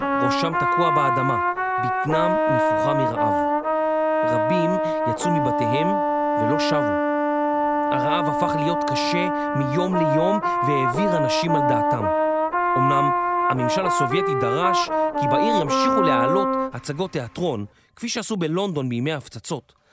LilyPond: \new Staff \with { instrumentName = "trombone" } { \time 4/4 \tempo 4 = 115 cis'4 f'2 fis'4 | dis'2 d'4 dis'4~ | dis'2 d'2~ | d'1~ |
d'2. dis'4 | f'4 dis'4 d'4 dis'4 | f'2 dis'8 f'8 g'4 | f'8 dis'8 d'4 c'2 | }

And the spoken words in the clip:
ראשם תקוע באדמה, בטנם נפוחה מרעב. רבים יצאו מבתיהם ולא שבו. הרעב הפך להיות קשה מיום ליום והעביר אנשים על דעתם. אמנם הממשל הסובייטי דרש כי בעיר ימשיכו להעלות הצגות תיאטרון, כפי שעשו בלונדון בימי ההפצצות,